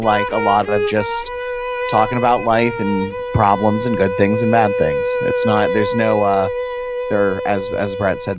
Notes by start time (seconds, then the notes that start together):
0.02 B4
0.30 A#4
0.64 G#4
0.94 A#4
1.24 B4
2.49 A#4
3.10 B4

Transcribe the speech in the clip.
like a lot of just talking about life and problems and good things and bad things. It's not there's no uh there as as Brett said,